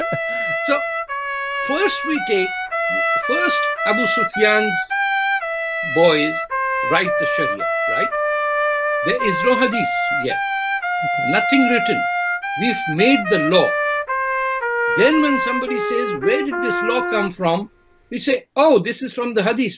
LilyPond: \new Staff \with { instrumentName = "trumpet" } { \time 4/4 \tempo 4 = 111 e''2 cis''2 | fis''4 e''4 d''4 e''4 | fis''4 g''4 e''2 | c''4 d''4 e''4 d''4~ |
d''4 c''4 f''4 g''4 | f''2. g''4 | f''8 dis''8 d''4 c''4 ais'4 | c''4 gis'4 g'8 f'4. | }